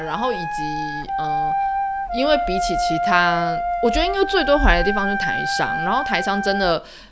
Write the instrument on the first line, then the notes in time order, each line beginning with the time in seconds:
flute
0.00 G#5
1.06 G5
2.08 F5
4.14 G5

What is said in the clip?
然后以及嗯，因为比起其他，我觉得应该最多回来的地方是台商，然后台商真的。